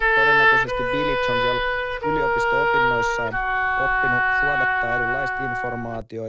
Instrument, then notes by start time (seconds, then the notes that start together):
oboe
0.00 A4
0.67 B4
2.02 A#4
3.31 F#4